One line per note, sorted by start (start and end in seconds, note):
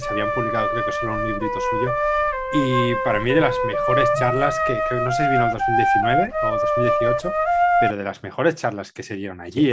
0.00 1.40 D5
1.40 1.86 B4
1.86 2.32 D5
2.32 3.25 C5
3.27 3.72 B4
3.72 4.15 D5
4.15 5.07 D#5
5.07 5.54 F5
5.58 6.02 G5
6.02 6.25 F5
6.31 6.50 D#5
6.50 7.20 D5
7.22 7.45 D#5
7.45 7.90 F5